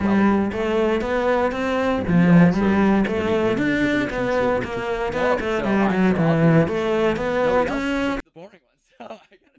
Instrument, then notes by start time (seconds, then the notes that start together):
cello
0.00 G3
0.52 A3
1.01 B3
1.51 C4
2.07 F3
2.53 G3
3.07 A3
3.57 D4
4.10 B3
4.63 A#3
5.12 B3
5.39 A3
5.64 G3
5.90 F#3
6.17 E3
6.67 A3
7.16 B3
7.68 C#4